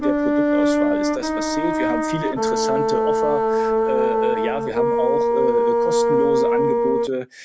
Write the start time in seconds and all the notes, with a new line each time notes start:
0.00 D4
1.21 D#4
2.35 A3
4.74 A#3